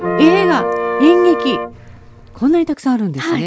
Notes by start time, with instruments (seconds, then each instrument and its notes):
0.00 tuba F3, trombone F4, horn A4, trumpet D#5
0.55 tuba A#3, horn A#4, trumpet D5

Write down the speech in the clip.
映画演劇こんなにたくさんあるんですね。